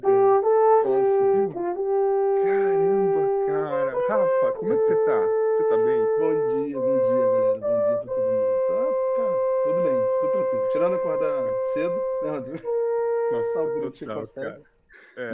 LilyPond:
\new Staff \with { instrumentName = "horn" } { \time 4/4 \tempo 4 = 138 g'4 a'4 g'4. f'8 | g'1~ | g'8 c''8 b'8 c''4 a'4.~ | a'2.~ a'8 c''8~ |
c''4. d''4 c''4.~ | c''1~ | c''1~ | c''4 ais'2. | }